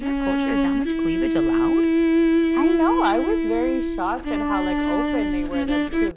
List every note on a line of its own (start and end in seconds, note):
0.01 0.85 C#4
0.85 4.23 E4
4.24 5.51 D4
5.51 5.68 C#4
5.68 5.89 D4
5.92 6.11 E4